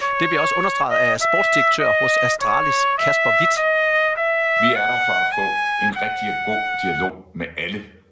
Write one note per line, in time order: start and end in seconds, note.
0.00 0.88 C#5
0.89 1.19 D#5
1.20 1.78 E5
1.78 2.38 D#5
2.39 2.97 C#5
2.97 3.56 E5
3.56 4.16 D#5
4.16 4.75 E5
4.75 5.31 F#5
5.31 5.91 G#5
5.95 7.10 F#5